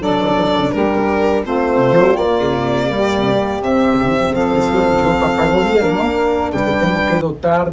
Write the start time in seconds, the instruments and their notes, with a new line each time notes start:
0.00 bassoon F#3, saxophone D4 A4, violin D5
0.71 bassoon G3, saxophone G4, violin A#4
1.42 bassoon A3, saxophone C4 F4, violin C5
2.16 bassoon A#3, saxophone A#3, violin D5
2.90 bassoon G3, saxophone G4
3.60 bassoon C3, saxophone C4, violin E5
4.33 bassoon F3, saxophone A4, violin F5
5.78 bassoon A#3, saxophone D4 A#4
6.52 bassoon G3, saxophone B4, violin G5